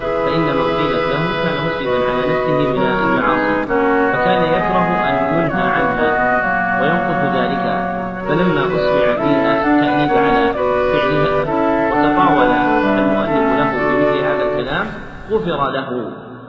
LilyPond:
<<
  \new Staff \with { instrumentName = "flute" } { \time 4/4 \tempo 4 = 131 e''1 | dis''2 cis''4 b'4 | cis''4 dis''2 e''4 | cis''4 dis''4 cis''2~ |
cis''2. d''4 | e''4 fis''2 d''4~ | d''4 e''4 fis''2 | e''2 d''2 | }
  \new Staff \with { instrumentName = "oboe" } { \time 4/4 b'1~ | b'2 ais'4 gis'4 | fis'2 gis'2 | fis'1~ |
fis'2 ais'4 b'4 | a'4. b'8 cis''4 b'4~ | b'4 a'2 b'4~ | b'4 a'2. | }
  \new Staff \with { instrumentName = "clarinet" } { \time 4/4 gis'1 | fis'2~ fis'8 e'8 dis'4 | cis'4 b2. | ais4 b4 ais2~ |
ais2 fis'2 | e'4 d'4 cis'4 fis'4 | g'4 e'4 d'2~ | d'4 cis'4 fis'2 | }
  \new Staff \with { instrumentName = "bassoon" } { \time 4/4 e1 | b2 fis4 gis4 | ais4 b4 gis4 cis4 | fis8 e8 dis8 b,8 fis2~ |
fis2. b4 | cis'4 d'4 ais4 b4~ | b4 cis'4 d'8 cis'8 b8 a8 | g4 a4 d2 | }
>>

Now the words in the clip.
فإن من قيلت له كان مسرفا على نفسه من المعاصي فكان يكره أن ينهى عنها ويمقت ذلك فلما أسمع فيها التأنيب على فعلها وتطاول المؤنب له بمثل هذا الكلام غفر له.